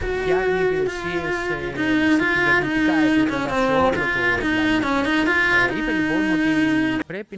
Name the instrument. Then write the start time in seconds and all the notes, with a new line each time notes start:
cello
0.02 F#4
0.86 F4
1.76 D#4
2.19 F4
2.62 D#4
3.29 C#4
3.49 C4
3.96 F4
4.41 D#4
4.82 C#4
5.05 D#4
5.26 F4
5.69 D#4